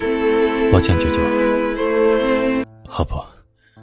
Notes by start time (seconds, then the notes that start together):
0.00 A3 C4 E4 A4
0.87 G#3 B3 B4
1.75 A3 C5
2.20 C4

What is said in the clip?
抱歉，九九，好不？